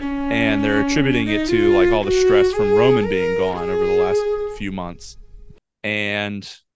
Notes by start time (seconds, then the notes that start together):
0.00 C#4
1.26 D#4
1.48 F4
2.03 F#4
2.52 G#4
3.03 A#4
3.56 G#4